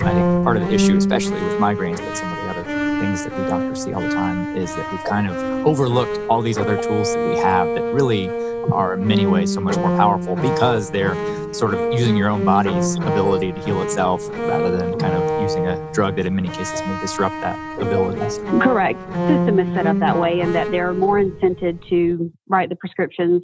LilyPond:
\new Staff \with { instrumentName = "double bass" } { \time 4/4 \tempo 4 = 91 f4 g4 gis4 dis'4 | d'4 c'4 d'4 dis'4 | c'4 gis4 ais2~ | ais4.~ ais16 g4 f4 dis16~ |
dis8. gis4 ais8 gis8 g8 f8 dis16~ | dis8. gis4 ais4 dis4~ dis16~ | dis4 dis'2 ais8 gis8 | fis4 f4 g8 dis8 gis4 | }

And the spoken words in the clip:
And I think part of the issue, especially with migraines, but some of the other things that we doctors see all the time, is that we've kind of overlooked all these other tools that we have that really are in many ways so much more powerful because they're sort of using your own body's ability to heal itself rather than kind of using a drug that in many cases may disrupt that abilities. Correct. System is set up that way, and that they're more incented to write the prescriptions,